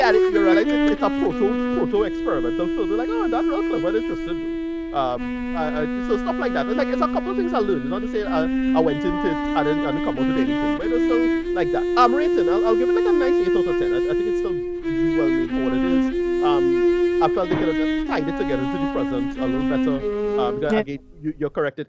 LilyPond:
\new Staff \with { instrumentName = "viola" } { \time 4/4 \tempo 4 = 93 fis'8 e'8 d'8 cis'8 b4 e'4~ | e'1 | b1~ | b8. c'4 d'2 c'16~ |
c'16 d'8 e'4 f'2~ f'16~ | f'2. e'4 | c'4 f'2 dis'4 | cis'2 c'4 gis4 | }